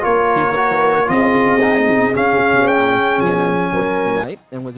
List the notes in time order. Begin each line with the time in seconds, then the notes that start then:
0.00 A#3 F4 A#4 C#5
0.55 F#4
1.06 C4 F4 G#4 D#5
1.60 D#4
2.13 C#4 F5
2.67 G5
3.20 F3 G#5
3.72 F#3 A#4